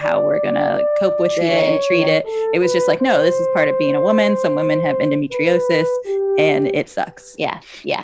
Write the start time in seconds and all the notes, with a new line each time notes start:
0.00 D5
1.47 C#5
2.24 A4
2.61 B4
2.99 C5
5.30 B4
6.04 G4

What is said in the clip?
how we're going to cope with Treat it, and treat yeah. it. It was just like, no, this is part of being a woman. Some women have endometriosis and it sucks. yeah, yeah.